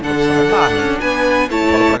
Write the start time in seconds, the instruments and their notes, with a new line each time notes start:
0.00 cello D3, viola D4, violin A4 F#5
0.53 cello D4
0.76 cello C#4
0.99 cello B3, violin B4 G#5
1.49 cello A3, viola E4, violin C#5 A5